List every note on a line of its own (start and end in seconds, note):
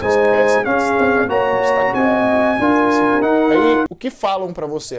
0.00 0.65 G#3
0.00 0.64 D#4
0.00 0.65 C5
0.00 0.64 G#5
0.64 1.28 C#4
0.64 0.98 C#4
0.64 1.28 G#4
0.64 1.29 F5
0.99 1.28 C4
1.28 1.92 A#3
1.28 2.57 F#4
1.28 1.93 C#5
1.28 1.94 A#5
1.93 2.58 C4
1.93 2.59 D#5
1.93 3.22 G#5
2.59 3.22 D4
2.59 3.20 F4
2.59 3.86 A#4
3.20 3.53 D#4
3.20 3.86 D#4
3.20 3.86 F#5
3.54 3.86 F4